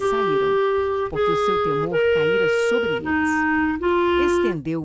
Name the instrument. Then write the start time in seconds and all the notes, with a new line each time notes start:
clarinet
0.00 G4
1.12 G#4
1.90 A#4
3.02 D#4
3.79 F4